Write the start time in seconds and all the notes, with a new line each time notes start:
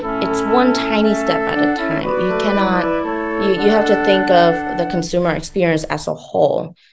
0.00 A2 C#4 E4 A4
1.00 A3 A4 E5
1.53 D4 F#5
1.76 C#4 E4 E5
2.00 B3 F#4 B4 D5
2.27 A3
2.54 G3 E4
2.80 E3
3.03 A3 A4 C#5
3.52 D3 D4 F#5